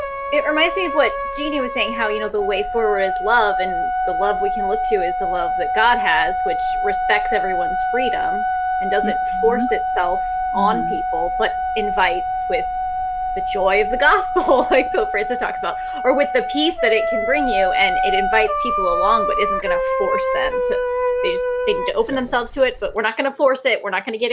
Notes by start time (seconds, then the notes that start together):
0.00 C#5
2.34 F#5
16.76 E5
17.33 F#5
18.46 D5
19.64 C5
20.50 B4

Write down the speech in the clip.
it reminds me of what Jeannie was saying how you know the way forward is love and the love we can look to is the love that God has which respects everyone's freedom and doesn't force itself on Mhm. people but invites with the joy of the gospel like Pope Francis talks about or with the peace that it can bring you and it invites people along but isn't going to force them to they just they need to open Yeah. themselves to it but we're not going to force it we're not going to get